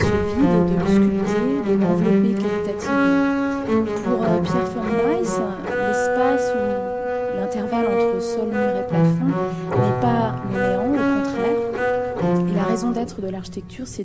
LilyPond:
\new Staff \with { instrumentName = "double bass" } { \time 4/4 \tempo 4 = 148 gis4 f4 g4 gis4 | g8 f8 g4 gis4 cis'4~ | cis'4 a8 gis8 fis8 f8 fis4 | ais4 fis4 b2~ |
b2. ais4~ | ais4 b4 e4 fis4 | b,2 b4 cis'4 | ais4 b4 f4 fis4 | }